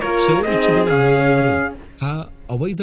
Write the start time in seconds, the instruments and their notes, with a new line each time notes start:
0.00 cello A#3, horn F4, violin A#4, trumpet C#5
0.42 cello C4, horn D#4, violin G#4, trumpet D#5
0.88 horn C#4, cello C#4, trumpet F5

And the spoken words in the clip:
शवविच्छेदन अहवालावरून हा अवैध